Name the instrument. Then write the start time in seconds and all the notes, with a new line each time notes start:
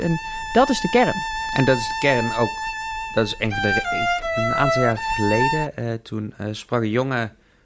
violin
0.00 A5
3.50 G5
3.84 F5
4.21 E5
4.95 A5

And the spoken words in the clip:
En dat is de kern. En dat is de kern ook. Dat is een van de. Een aantal jaar geleden, eh, toen eh, sprak een jongen